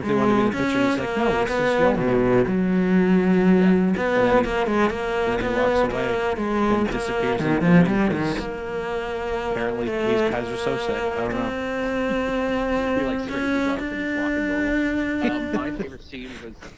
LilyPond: \new Staff \with { instrumentName = "cello" } { \time 4/4 \tempo 4 = 122 gis4 cis'4 ais4 b4 | b,4 fis2. | b4 ais8 gis8 ais4 b4 | ais4 gis4 ais4 dis8 f8 |
g8 dis8 ais2. | a4 ais2 c'4~ | c'2. cis'4 | d'1 | }